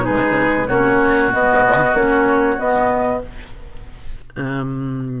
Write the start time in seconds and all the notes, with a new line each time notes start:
0.00 D#4 G#4 B4
0.08 G#3
0.67 A#3 C#4 F#4 C#5
1.32 B3 D#5
1.93 A#3 C#4 C#5
2.58 B3 D#5